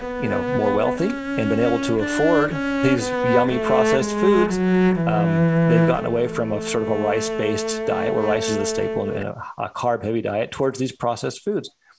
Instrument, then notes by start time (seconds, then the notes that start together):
cello
0.00 B3
0.98 C#4
1.99 D4
2.51 C#4
2.98 B3
3.50 A3
3.99 G#3
4.49 F#3
4.95 E3
5.96 A3